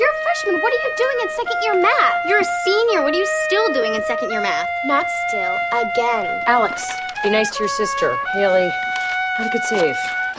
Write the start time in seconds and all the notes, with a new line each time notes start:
0.00 D#5
1.45 F5
2.87 D#5
4.29 F5
6.76 F#5
7.14 G#5
7.54 C#5
8.24 F#5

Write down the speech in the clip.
You're a freshman. What are you doing in second year math? You're a senior. What are you still doing in second year math? Not still. Again. Alex, be nice to your sister. Haley, had a good save.